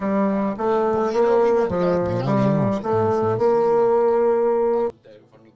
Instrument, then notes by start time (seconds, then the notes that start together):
bassoon
0.00 G3
0.57 A3
1.13 A#3
1.68 F3
2.25 G3
2.82 A3
3.38 A#3